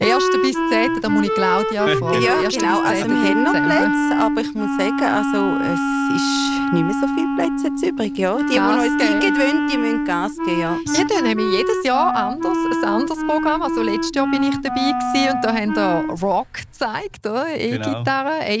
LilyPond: \new Staff \with { instrumentName = "clarinet" } { \time 4/4 \tempo 4 = 119 fis'4 e'4 d'8 a'4 g'8 | fis'4 e'4 d'2~ | d'4 cis'2.~ | cis'1~ |
cis'8 d'2.~ d'8~ | d'8 e'4 d'8 e'8 fis'4 b8~ | b8 e'4. dis'4 e'4 | cis'4 b2 dis'4 | }